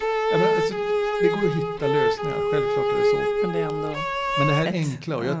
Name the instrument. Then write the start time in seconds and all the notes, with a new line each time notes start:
violin
0.00 A4
0.71 G#4
1.81 A4
2.17 G#4
3.94 C#5